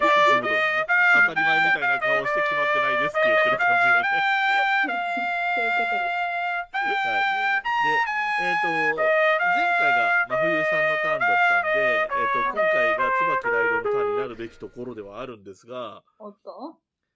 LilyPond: \new Staff \with { instrumentName = "trumpet" } { \time 4/4 \tempo 4 = 134 d''4 dis''4 f''4 g''4 | f''8 dis''8 d''2 dis''4 | f''4 g''2 f''4~ | f''2. g''4~ |
g''4 ais''4 gis''2 | dis''4 f''2 dis''4~ | dis''4 f''4 dis''4 cis''4 | dis''4 c''4 ais'4 gis'4 | }